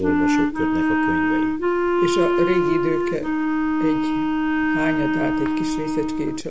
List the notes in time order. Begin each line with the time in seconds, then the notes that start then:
0.00 D4
0.51 D#4
1.59 F4
3.20 D#4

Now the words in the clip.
olvasókörnek a könyvei. És a régi idők egy hányadát, egy kis részecskét se